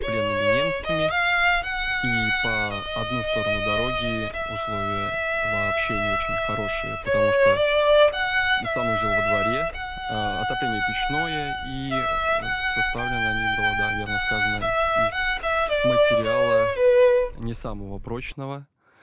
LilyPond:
\new Staff \with { instrumentName = "violin" } { \time 4/4 \tempo 4 = 111 cis''4. dis''8 f''4 fis''4~ | fis''4 dis''2. | e''1~ | e''4 cis''4 d''4 fis''4 |
e''2 fis''2~ | fis''2 e''4 fis''4 | g''2 fis''4 e''4 | fis''8 e''8 d''4 cis''4 b'4 | }